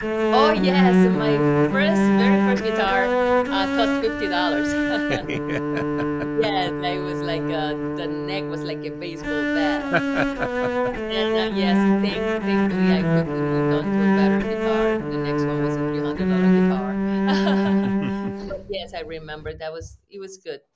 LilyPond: \new Staff \with { instrumentName = "cello" } { \time 4/4 \tempo 4 = 104 a4 fis4 d4 g4~ | g8 a8 b4 cis'4 d'4~ | d'4 d2.~ | d1 |
d'4 cis'4 b4 a4 | g4 a8 g8 fis8 e8 d4 | g4 a4 d2 | fis4 g2. | }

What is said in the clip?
Oh yes, my first, very first guitar uh, cost fifty dollars. yes, I was like uh, the neck was like a baseball bat. and uh, yes, thank thankfully I quickly moved on to a better guitar. The next one was a three hundred dollar guitar. but yes, I remember that was it was good.